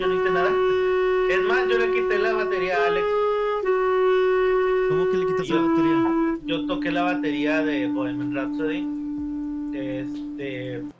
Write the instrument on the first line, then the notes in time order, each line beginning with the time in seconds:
clarinet
0.00 F#4
2.72 G#4
3.62 F#4
5.47 E4
6.37 D4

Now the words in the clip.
yo no hice nada. Es más, yo le quité la batería a Alex. ¿Cómo que le quitaste la batería? Yo toqué la batería de Bohemian Rhapsody. Este.